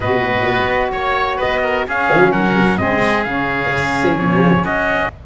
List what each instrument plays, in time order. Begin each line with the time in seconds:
0.00 cello B2, saxophone F#4, oboe B4, trumpet D#5
0.46 cello B3
0.91 cello A#3, oboe C#5, trumpet C#5
1.37 cello B3, oboe B4, trumpet D#5
1.62 oboe A#4
1.87 saxophone C#4, cello C#4, oboe G#4, trumpet F5
2.31 cello F#3, oboe A#4, trumpet F#5
2.77 cello G#3, saxophone C4, oboe G#4, trumpet D#5
3.23 cello C#3, saxophone C#4, trumpet F5
4.17 cello F3, trumpet C#5
4.63 cello C#4, oboe F#4, trumpet D#5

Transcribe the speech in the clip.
reino humano, onde Jesus é Senhor, é.